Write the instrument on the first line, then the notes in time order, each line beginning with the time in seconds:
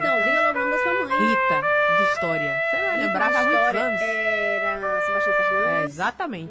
trumpet
0.00 E5
0.54 B4
1.09 C5
1.62 D5
2.15 E5
3.18 D5
3.73 E5
4.82 D5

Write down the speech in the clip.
Então, então, diga logo o nome da sua mãe. Rita, de história. Você vai lembrar há muitos anos. Era Sebastião Fernandes. É, exatamente.